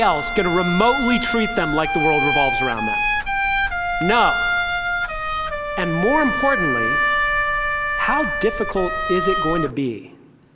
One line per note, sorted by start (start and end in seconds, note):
0.00 1.83 F5
1.83 2.75 G5
2.77 3.23 G#5
3.26 3.70 G5
3.70 5.08 F5
5.08 5.50 D#5
5.50 8.73 D5
8.75 9.68 D#5